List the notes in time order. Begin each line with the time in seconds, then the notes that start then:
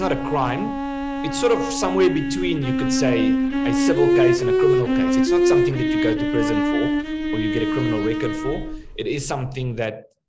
0.00 C#4
2.61 C4
3.51 C#4
3.95 F4
4.40 F#4
4.85 C4
5.26 F4
5.75 D#4
6.16 D4
7.04 D#4